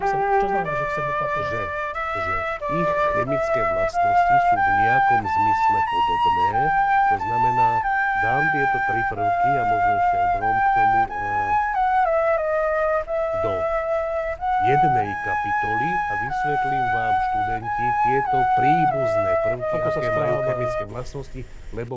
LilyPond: \new Staff \with { instrumentName = "flute" } { \time 4/4 \tempo 4 = 92 g'4 d''2 e''4 | d''4 e''4 f''4 g''4 | a''4 ais''4 g''4 a''4 | g''2 f''2 |
g''4 gis''4 fis''8 e''8 dis''4 | e''2 fis''4 gis''4~ | gis''4 fis''2 gis''4 | fis''4 e''4 dis''2 | }